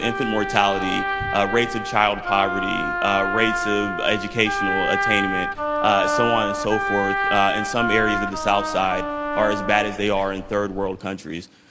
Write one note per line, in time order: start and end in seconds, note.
0.00 2.22 G4
2.23 4.44 F4
4.44 5.55 G4
5.56 6.67 D4
6.69 7.76 G4
7.76 8.31 F4
8.31 8.86 D#4
8.88 9.99 D4